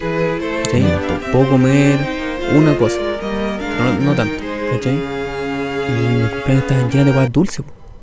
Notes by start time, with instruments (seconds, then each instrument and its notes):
0.00 cello E3, viola E4, violin G#4 B4
0.38 cello A3, violin A4 C5
0.80 cello B3, viola D4, violin G4 D5
1.02 violin E5 F5
1.20 cello C4, viola C4, violin E5
1.38 violin C5
1.60 violin G5
1.82 viola D4
2.00 viola D#4, violin C5
2.17 cello A#3
2.38 cello A3, viola F4, violin F5
2.59 violin D#5
2.80 cello A#3, violin A#4 D5
2.98 cello G#3
3.20 cello G3, viola A#3, violin D#5
3.59 cello G#3, viola D4, violin F5
3.83 cello G3
4.00 cello F3, viola D#4, violin G5
4.21 cello D#3
4.39 cello G#3, violin G#4 C5
4.79 cello C#3, viola C#4, violin F5
6.11 cello C#4
6.52 cello B3
6.89 cello A#3, violin A#4 G5